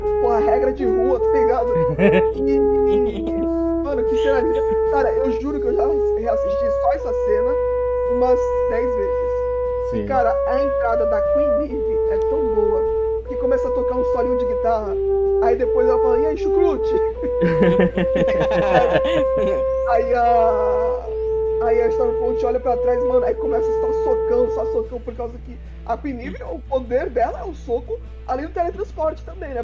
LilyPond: \new Staff \with { instrumentName = "horn" } { \time 4/4 \tempo 4 = 77 gis'4 fis'8 a'8 b'8 a'8 gis'4 | e'4 a'2 gis'4 | cis''4 b'2.~ | b'4 cis''4 d''4 a'4~ |
a'4 b'2 g'4 | a'4 g'8 a'8 b'4 c''4~ | c''2 b'4 a'4~ | a'4 b'4 a'2 | }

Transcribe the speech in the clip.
porra, regra de rua, tá ligado? E. Mano, que cena linda. Cara, eu juro que eu já reassisti só essa cena umas 10 vezes. Sim. E, cara, a entrada da Queen Mive é tão boa. Porque começa a tocar um solinho de guitarra. Aí depois ela fala, e aí, chucrute? Aí a. Aí a Stormfront olha pra trás, mano, aí começa só socão, só socão, por causa que a Queen o poder dela é o soco, além do teletransporte também, né?